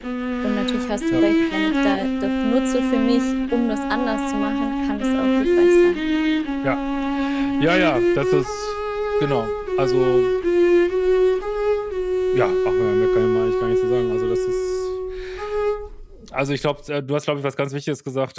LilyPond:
\new Staff \with { instrumentName = "viola" } { \time 4/4 \tempo 4 = 121 b2 e'4 dis'8 cis'8 | c'2. cis'4~ | cis'2 c'4 f'4 | dis'4 cis'2~ cis'8 dis'8 |
f'8 fis'8 gis'2~ gis'8 fis'8~ | fis'4 f'4 fis'4 gis'4 | fis'1~ | fis'2. gis'4 | }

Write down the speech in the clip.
Und natürlich hast du ja. recht, wenn ich da das nutze für mich, um das anders zu machen, kann es auch hilfreich sein. Ja. Ja, ja, das ist genau. Also ja, ach ja, mehr kann ich eigentlich gar nicht so sagen. Also das ist also ich glaube, äh, du hast, glaube ich, was ganz Wichtiges gesagt.